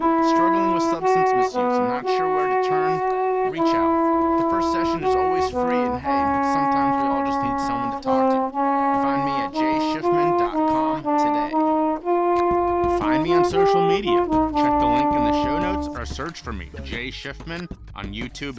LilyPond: \new Staff \with { instrumentName = "saxophone" } { \time 4/4 \tempo 4 = 120 e'2 fis'4 b4 | fis'2. e'4~ | e'2 fis'4 b4 | cis'1 |
c'4 cis'2 dis'4 | f'4 dis'4 d'4 dis'4 | f'2 dis'8 f'8 g'4 | f'8 dis'8 d'2. | }